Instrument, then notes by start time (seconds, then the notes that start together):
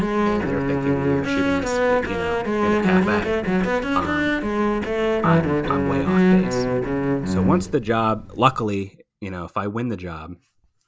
cello
0.00 G#3
0.45 C#3
1.24 C#4
1.63 B3
2.05 A#3
2.45 G#3
2.84 F#3
3.02 G#3
3.23 A3
3.46 F#3
3.64 B3
3.82 C#4
4.05 D4
4.42 G#3
4.85 A3
5.23 E3
5.44 D3
5.67 C#3
6.05 F#3
6.42 B2
6.84 C#3
7.23 F#2